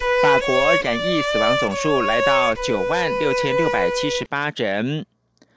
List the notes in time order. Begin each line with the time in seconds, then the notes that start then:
0.00 B4
0.40 C#5
0.85 D5
1.70 C#5
2.55 B4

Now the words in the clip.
法国染疫死亡总数来到九万六千六百七十八人。